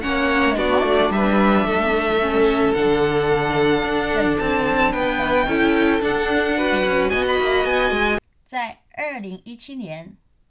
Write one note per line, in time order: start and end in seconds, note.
0.00 0.56 A#3
0.00 0.53 C#4
0.00 0.57 C#5
0.00 0.55 F#5
0.53 0.82 B3
0.53 2.17 D4
0.53 1.12 F#4
0.53 1.11 D5
0.82 1.09 A3
1.09 1.63 G3
1.09 1.66 B4
1.09 2.73 E5
1.63 2.72 A3
1.63 4.91 A4
2.21 2.75 C#4
2.73 3.83 D3
2.73 5.48 D4
2.73 4.37 F#5
3.83 4.37 D4
4.38 4.94 C4
4.38 4.92 A5
4.91 5.46 B3
4.91 5.46 B4
4.91 6.01 G5
5.46 6.01 C#4
5.46 6.01 E4
5.46 6.57 A4
6.01 6.56 D4
6.01 6.83 D4
6.01 7.09 F#5
6.57 8.19 F#4
6.57 7.10 B4
6.85 7.12 C#4
7.09 7.39 B3
7.09 8.19 D#5
7.09 7.23 G#5
7.27 7.65 B5
7.39 7.64 A#3
7.64 7.91 B3
7.64 8.19 G#5
7.91 8.18 G#3